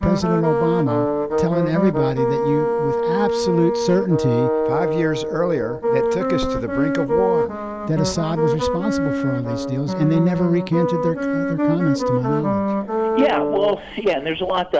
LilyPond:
\new Staff \with { instrumentName = "bassoon" } { \time 4/4 \tempo 4 = 140 g8 a8 ais4 d4 dis8 f8 | g8 dis8 ais2.~ | ais4. dis2~ dis8~ | dis4. ais4 c'4 cis'8~ |
cis'8 ais4 gis4 fis8 gis8 ais8 | b8 cis'4. cis4 fis4~ | fis4 b4 cis'4 d'8 cis'8 | b8 a8 g4 a4 d4 | }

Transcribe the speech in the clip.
President Obama telling everybody that you, with absolute certainty, five years earlier, that took us to the brink of war, that Assad was responsible for all these deals, and they never recanted their their comments, to my knowledge. Yeah, well, yeah, and there's a lot to